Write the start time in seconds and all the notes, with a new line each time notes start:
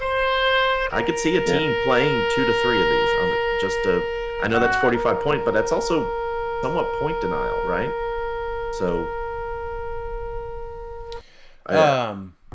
0.00 C5
0.91 A#4
4.51 F#4
4.92 A#4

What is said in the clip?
I could see a team yeah. playing two to three of these on it. Just to, I know that's 45 point, but that's also somewhat point denial, right? So, um,